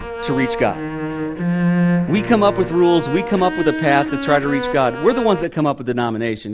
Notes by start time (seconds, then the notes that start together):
0.00 A#3
0.67 D#3
1.38 F3
2.07 A#2
2.69 A#3
3.40 D#4
4.08 C#4
4.43 B3
4.76 A#3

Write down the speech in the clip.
to reach God. We come up with rules, we come up with a path to try to reach God. We're the ones that come up with denomination.